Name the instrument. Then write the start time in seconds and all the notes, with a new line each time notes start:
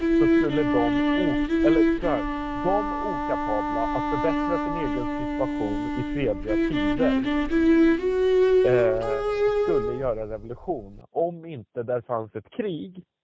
viola
0.00 E4
0.48 D4
1.49 E4
2.02 D4
6.47 E4
6.72 D4
6.97 C4
7.24 D4
7.50 E4
7.98 F#4
9.01 G#4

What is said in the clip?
så skulle de, ok, eller så här, de okapabla att förbättra sin egen situation i fredliga tider eh, skulle göra revolution om inte där fanns ett krig